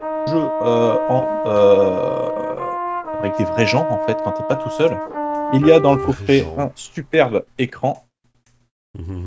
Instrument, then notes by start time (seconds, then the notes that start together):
trombone
0.00 D#4
2.58 F4
3.05 D#4
5.13 D4
5.61 G4